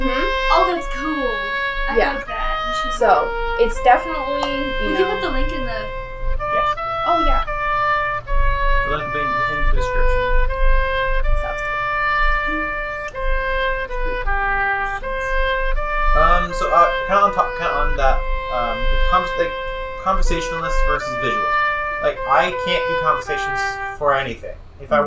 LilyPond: \new Staff \with { instrumentName = "oboe" } { \time 4/4 \tempo 4 = 80 c''4 cis''2 dis''4 | ais'4 c''2.~ | c''8 d''8 e''4 d''4 cis''4 | d''4 b'4 c''4 d''4~ |
d''4. c''4 b'8 g'4 | c''4 d''4 c''4 b'4 | c''2. b'8 c''8 | d''4. c''8 b'4 g'4 | }